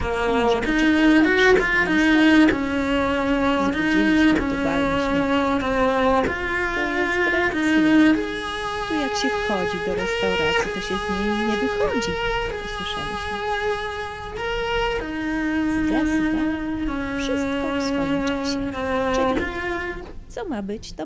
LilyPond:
\new Staff \with { instrumentName = "cello" } { \time 4/4 \tempo 4 = 96 ais4 dis'4 fis'8 f'8 dis'4 | cis'2 dis'4 cis'4~ | cis'4 c'4 f'2 | dis'4 gis'2. |
ais'4 gis'2 ais'4 | gis'2. ais'4 | dis'2. cis'4~ | cis'2 c'4 f'4 | }